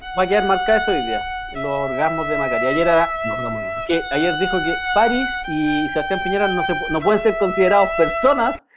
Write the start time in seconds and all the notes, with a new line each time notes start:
0.00 F#5
1.55 E5
3.89 F#5
5.44 G5
7.01 E5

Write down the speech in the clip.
va a quedar marcada eso hoy día, en los orgasmos de Macari. Ayer era No, que ayer dijo que París y Sebastián Piñera no, se, no pueden ser considerados personas